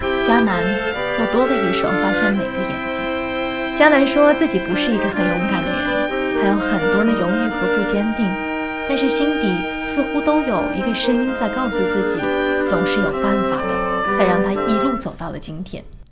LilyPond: <<
  \new Staff \with { instrumentName = "oboe" } { \time 4/4 \tempo 4 = 128 g''4 f''2 e''4 | f''4 g''2.~ | g''2~ g''8 c''8 g''4~ | g''2 f''4 dis''8 f''8~ |
f''4 g''2.~ | g''1 | f''2 g''4 f''4 | e''4 d''2 e''4 | }
  \new Staff \with { instrumentName = "clarinet" } { \time 4/4 g'4 c''4 d''4 a'4~ | a'8 b'8 c''2.~ | c''2. b'8 c''8 | d''4 g'4 c''8 ais'4 c''8 |
ais'1~ | ais'2. c''4~ | c''4 ais'8 gis'8 g'2~ | g'4 a'4 g'2 | }
  \new Staff \with { instrumentName = "cello" } { \time 4/4 e'4 a'4 g'2 | f'4 e'2.~ | e'2 f'8 g'8 f'8 dis'8 | d'4 dis'4. d'8 dis'4 |
d'4 dis'2.~ | dis'1~ | dis'4 d'2. | c'2 b4 c'4 | }
  \new Staff \with { instrumentName = "bassoon" } { \time 4/4 c'8 b8 a4 b4 cis'4 | d'4 c'2.~ | c'2 d'8 dis'8 d'8 c'8~ | c'8 b8 c'8 ais8 gis8 ais8 g8 gis8 |
ais4 dis2.~ | dis2 dis'8 d'8 c'8 ais8 | gis4 ais4 b2 | c'4 fis4 g4 d8 c8 | }
>>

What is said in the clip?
迦南又多了一双发现美的眼睛。迦南说自己不是一个很勇敢的人，他有很多的犹豫和不坚定，但是心底似乎都有一个声音在告诉自己，总是有办法的。才让他一路走到了今天。